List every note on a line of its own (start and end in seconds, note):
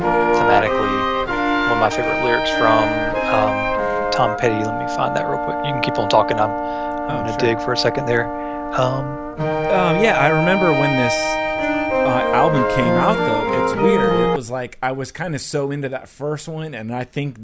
0.00 0.64 A#3
0.00 0.64 D4
0.00 0.62 F4
0.00 0.64 A#4
0.64 1.26 C4
0.64 1.27 G4
0.64 1.27 C5
0.64 1.26 D#5
1.26 1.90 D4
1.26 1.90 F4
1.26 3.12 A#4
1.26 1.88 F5
1.89 4.40 D#4
1.89 2.51 D#4
1.89 3.14 G5
2.51 3.14 D4
3.12 3.76 C4
3.12 4.37 C5
3.12 3.45 G#5
3.46 3.77 G5
3.76 4.39 G#3
3.76 9.39 F5
4.37 9.38 A#3
4.37 9.37 D4
4.37 11.87 A#4
9.37 10.63 D#3
9.37 13.12 D#4
9.37 12.51 G5
10.63 11.57 D#4
11.58 11.89 D4
11.89 12.20 C4
11.89 13.12 C5
12.20 12.51 A#3
12.51 12.82 G#3
12.51 13.77 F5
12.83 13.14 F3
13.12 13.46 A#3
13.12 13.45 D4
13.12 14.06 A#4
13.45 13.76 G#3
13.45 13.76 C4
13.76 14.05 G3
13.76 14.36 A#3
13.76 14.36 D#5
14.05 14.36 F3
14.05 14.36 G#4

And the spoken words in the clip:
thematically one of my favorite lyrics from um, Tom Petty. Let me find that real quick. You can keep on talking. I'm I'm Oh, gonna sure. dig for a second there. Um, Um, yeah, I remember when this uh, album came out. Though it's weird. It was like I was kind of so into that first one, and I think